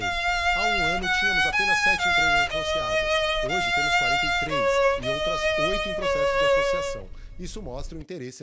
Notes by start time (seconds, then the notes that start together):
0.00 F5
1.02 F#5
1.52 G#5
1.98 F5
2.50 D#5
3.48 F5
4.49 C#5
5.02 D#5
6.01 C#5